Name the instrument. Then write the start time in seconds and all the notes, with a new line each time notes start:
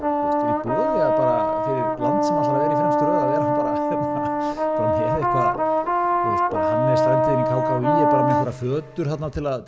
trombone
0.00 D4
0.67 D#4
1.98 D4
4.56 D#4
5.21 F4
5.56 D#4
5.85 F4
6.54 D#4
7.82 D4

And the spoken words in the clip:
veist, er í bóði að bara fyrir land sem alltaf vera í fremstu röð að vera bara, hérna, bara með eitthvað þú veist, bara Hannes frendiðin í KKÍ er bara með einhverja fötur hérna til að